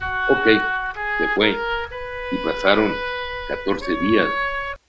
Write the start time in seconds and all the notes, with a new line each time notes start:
0.00 F#4
0.95 G#4
1.39 A#4
1.90 B4
3.81 C#5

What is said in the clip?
Ok, se fue. Y pasaron 14 días.